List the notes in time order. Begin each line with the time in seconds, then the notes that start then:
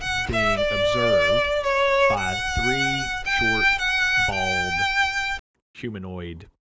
0.00 F#5
0.32 E5
0.56 D5
1.63 C#5
2.16 F#5
3.25 G5
3.78 F#5
4.31 G5